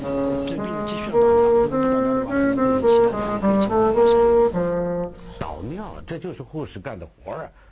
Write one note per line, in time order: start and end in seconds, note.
0.00 0.56 C#3
0.56 1.11 G#3
1.11 1.68 A#3
1.70 2.26 C4
2.27 2.55 C#4
2.55 2.81 C4
2.81 3.10 A#3
3.11 3.39 G#3
3.40 3.68 G3
3.68 3.93 A3
3.93 4.50 A#3
4.53 5.10 F3